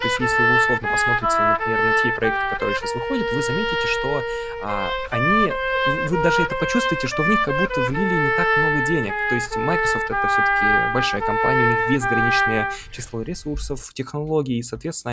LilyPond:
\new Staff \with { instrumentName = "oboe" } { \time 4/4 \tempo 4 = 150 b'8 a'4. gis'4 e'4 | a'4. g'4 c''8 ais'4~ | ais'2.~ ais'8. c''16~ | c''8. d''4 c''4. ais'8.~ |
ais'16 c''4. d''4 c''8 b'8 a'16~ | a'2~ a'8. gis'4 a'16~ | a'4~ a'16 g'2~ g'8. | a'2 g'2 | }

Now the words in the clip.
То есть, если вы условно посмотрите, например, на те проекты, которые сейчас выходят, вы заметите, что а, они вы даже это почувствуете, что в них как будто влили не так много денег. То есть Microsoft это все-таки большая компания, у них безграничное число ресурсов, технологий, и, соответственно,